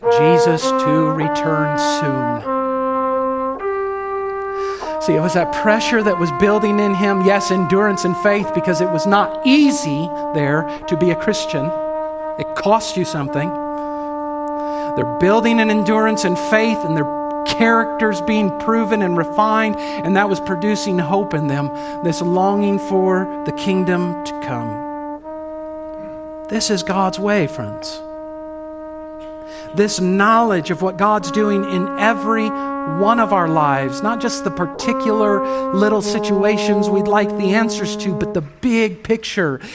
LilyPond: \new Staff \with { instrumentName = "trombone" } { \time 4/4 \tempo 4 = 50 ais8 c'8 d'4 c'4 g'4 | dis'8 d'8 f'2 dis'4 | d'4 dis'2 d'4~ | d'1~ |
d'1~ | d'4 dis'2.~ | dis'2 cis'2~ | cis'4 c'4 gis2 | }